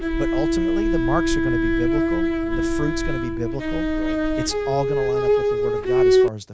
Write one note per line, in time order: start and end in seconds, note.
0.00 3.58 E4
3.59 4.48 D#4
4.49 5.83 G#4
5.84 6.28 F#4